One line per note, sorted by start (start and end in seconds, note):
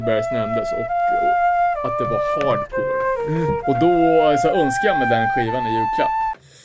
0.00 0.88 E5
0.88 1.75 F5
1.75 2.66 D5
2.72 3.16 C5
3.16 3.61 A#4
3.62 4.53 F5
4.53 5.44 G5
5.46 6.33 A5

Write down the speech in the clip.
Bears nämndes och, och att det var hardcore. Och då så önskade jag mig den skivan i julklapp.